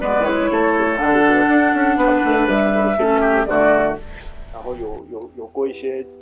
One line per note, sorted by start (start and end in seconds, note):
0.00 0.50 G#3
0.00 0.23 B3
0.00 0.50 B4
0.00 0.24 D5
0.23 0.97 E4
0.23 0.98 C#5
0.50 1.00 A3
0.50 1.98 A4
0.97 1.48 D3
0.97 2.96 D4
0.97 2.48 F#5
1.48 1.72 D4
1.74 1.96 C#4
1.96 2.21 B3
1.96 2.97 B4
2.24 2.48 A3
2.48 2.97 G3
2.48 3.45 E5
2.97 3.47 A3
2.97 3.47 C#4
2.97 3.20 A4
3.20 3.45 G4
3.45 3.97 D3
3.45 3.97 A3
3.45 3.99 F#4
3.45 3.95 D5